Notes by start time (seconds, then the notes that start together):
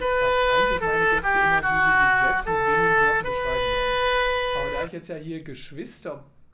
0.00 B4
0.80 A4
1.22 G4
1.61 F#4
2.45 A4
3.24 B4